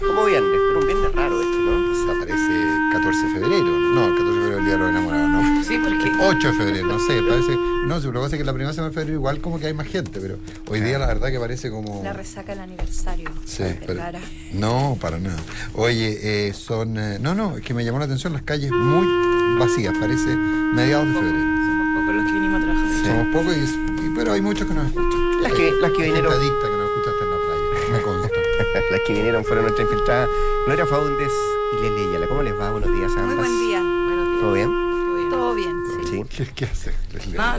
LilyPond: \new Staff \with { instrumentName = "clarinet" } { \time 4/4 \tempo 4 = 53 g'4 f'4 dis'4 f'4 | dis'8 d'8 dis'4 f'4 dis'4~ | dis'1~ | dis'1~ |
dis'8 f'4 dis'2~ dis'8~ | dis'2 f'8 g'8 gis'4~ | gis'4 ais'4 gis'2~ | gis'4 f'2. | }